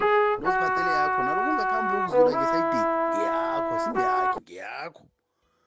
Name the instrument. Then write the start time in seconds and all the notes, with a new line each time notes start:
trombone
0.00 G#4
0.45 F#4
2.11 B3
2.31 E4
3.94 F#4